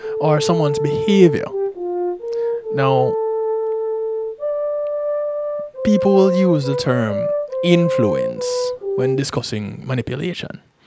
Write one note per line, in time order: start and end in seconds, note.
0.00 1.49 A4
1.49 1.71 G4
1.75 2.19 F4
2.19 2.62 A#4
2.62 4.38 A4
4.38 5.71 D5
5.74 6.62 C5
6.62 6.83 B4
6.83 7.05 C#5
7.06 7.48 D5
7.48 8.35 C5
8.35 8.79 B4
8.81 9.25 G4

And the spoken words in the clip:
or someone's behavior. Now, people will use the term influence when discussing manipulation